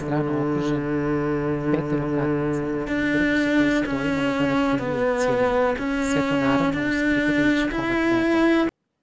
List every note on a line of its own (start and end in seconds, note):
0.00 2.87 D3
2.87 3.84 D4
3.85 4.79 C#4
4.79 5.75 B3
5.78 6.73 C#4
6.73 7.70 D4
7.71 8.67 E4